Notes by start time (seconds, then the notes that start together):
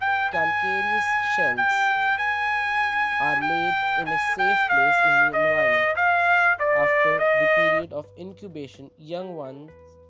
0.00 G5
0.32 G#5
1.56 G5
2.18 G#5
3.41 G5
4.05 G#5
4.38 G5
4.68 F5
5.32 D#5
5.95 F5
6.59 D5
7.18 D#5